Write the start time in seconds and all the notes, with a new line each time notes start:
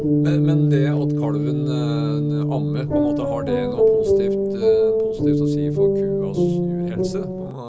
0.00 D3
2.90 D4
3.19 C#4
3.47 B3
3.76 A3
4.05 G3
4.60 A3
5.19 D3
5.75 G3
6.35 F3
6.96 F#3